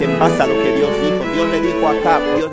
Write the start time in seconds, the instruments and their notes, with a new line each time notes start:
0.00 cello E3, viola B3, violin G#4 E5
0.24 violin D5
0.41 cello A3, viola E4, violin A4 C#5
0.80 cello G#3, viola F#4, violin D5
1.01 cello F#3
1.22 cello G#3, viola E4, violin B4 E5
1.62 cello A3, violin C#5
1.83 violin A4
2.01 cello B3, viola D4, violin D5
2.24 violin G#4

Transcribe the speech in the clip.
en base a lo que Dios dijo. Dios le dijo a Acab, Dios